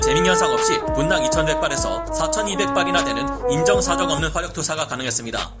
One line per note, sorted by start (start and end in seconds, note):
0.00 0.81 A4
0.81 1.67 D#4
1.67 2.08 E4
2.08 2.51 D#4
2.53 3.39 C#4
3.41 3.83 B3
3.83 4.22 C#4